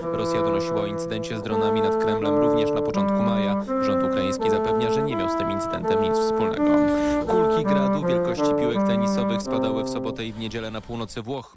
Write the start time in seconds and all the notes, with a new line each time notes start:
0.00 E3
1.49 A3
2.20 D3
2.92 G3
3.66 C4
4.38 A3
5.09 E4
5.82 A3
6.55 D4
7.25 A3
7.63 G3
8.01 F3
8.36 D3
8.72 G3
9.43 C3